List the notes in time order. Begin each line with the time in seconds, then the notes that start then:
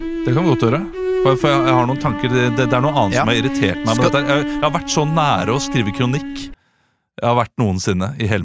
0.00 E4
0.93 F#4
1.40 E4
1.87 D4
3.24 C#4
3.73 D4
4.64 C#4